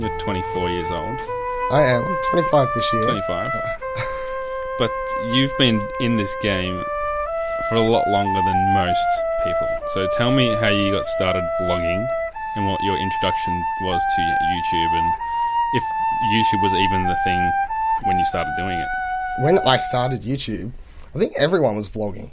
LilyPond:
\new Staff \with { instrumentName = "flute" } { \time 4/4 \tempo 4 = 95 a'2 b'4 c''4 | d''4 e''4 c''2~ | c''2~ c''8 d''4 e''8~ | e''8 f''8 a''8 g''8 f''8 e''4 d''8~ |
d''4. e''2 a''8~ | a''2 g''4 a''4 | ais''4 a''2 g''4 | a''8 g''8 fis''2. | }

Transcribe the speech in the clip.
You're 24 years old. I am. I'm 25 this year. 25. Uh, but you've been in this game for a lot longer than most people. So tell me how you got started vlogging and what your introduction was to YouTube and if YouTube was even the thing when you started doing it. When I started YouTube, I think everyone was vlogging.